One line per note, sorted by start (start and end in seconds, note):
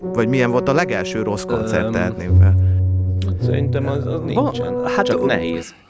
0.01 2.26 F#3
2.26 3.40 F#2
3.41 4.52 B2
4.52 5.63 B3